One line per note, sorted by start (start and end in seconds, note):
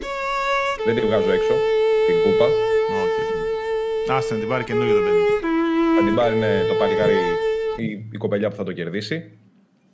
0.02 0.78 C#5
0.78 4.67 A4
4.70 5.42 G#4
5.42 6.20 E4
6.22 7.78 A4